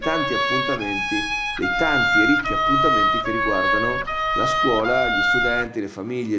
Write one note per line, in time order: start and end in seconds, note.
0.01 0.79 C#5
0.79 1.60 G#5
1.62 2.43 F5
2.43 3.24 D#5
3.24 4.05 C#5
4.06 4.83 D#5
4.83 5.64 F5